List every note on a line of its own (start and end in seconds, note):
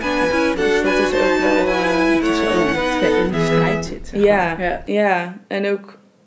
0.00 0.29 B3
0.00 0.29 D4
0.00 0.56 B4
0.00 0.55 G#5
0.31 0.56 C#4
0.31 0.56 E4
0.56 1.11 D4
0.56 1.94 F#4
0.56 0.84 A4
0.56 0.84 F#5
0.84 1.11 B4
0.84 1.11 G#5
1.11 1.66 D#4
1.11 1.38 C5
1.11 1.66 A5
1.40 2.22 B4
1.66 2.21 E4
1.66 2.21 G#5
1.94 2.48 E4
2.21 2.74 A3
2.21 2.74 C#5
2.21 3.32 F#5
2.48 2.62 D#4
2.62 2.75 C#4
2.74 3.29 B3
2.74 3.29 D#4
2.74 3.01 B4
3.01 3.28 A4
3.29 3.86 E3
3.29 3.85 B3
3.29 3.87 G#4
3.29 3.87 E5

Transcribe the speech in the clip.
ja, ja. dus dat is ook wel... eh, Dat je zo in die, in die strijd zit. Zeg Ja. maar. ja. Ja, en ook,